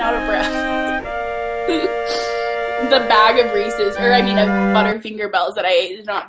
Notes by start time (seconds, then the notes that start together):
0.00 C4 D#4 D#5 G#5
0.52 G5
0.99 A#3 A#4 D5 F5
3.94 G3 B4 G5
4.45 F5